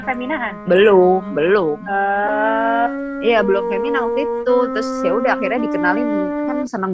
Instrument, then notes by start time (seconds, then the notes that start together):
bassoon
0.01 G#3
2.22 C#4
3.35 A#3
4.45 C4
5.55 D4